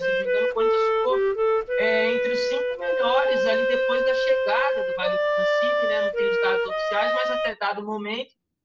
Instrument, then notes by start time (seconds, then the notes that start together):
clarinet
0.00 C5
0.25 B4
0.55 A4
1.09 G4
1.35 A4
1.67 B4
2.79 C5
5.01 D5
6.13 A#4
6.68 D#5